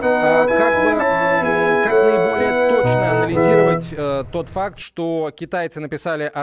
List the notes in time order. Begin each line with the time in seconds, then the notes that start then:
0.00 B3 D#4 B4 F#5
0.47 E4 G#5
0.73 D#4
0.95 C#4 C#5 A5
1.40 B3 G#4 G#5
1.88 A3 C#5 F#5
2.37 B3 B4
2.82 B2 D#4
3.07 A4
3.31 E3 B3 G#4 E5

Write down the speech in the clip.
э, как бы, э, как наиболее точно анализировать э, тот факт, что китайцы написали о